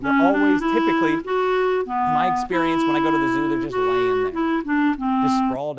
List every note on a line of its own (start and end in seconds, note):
0.02 0.32 C#4
0.32 0.60 D4
0.60 1.22 E4
1.24 1.85 F#4
1.85 2.47 B3
2.50 3.69 E4
3.69 4.30 F#4
4.31 4.62 E4
4.64 4.95 D4
4.97 5.56 C4